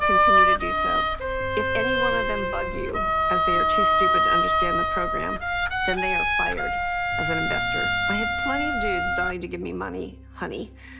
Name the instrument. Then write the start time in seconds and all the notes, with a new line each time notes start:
oboe
0.00 D5
0.59 D#5
1.20 C5
2.93 D#5
5.40 F5
5.70 F#5
5.96 G#5
6.56 F5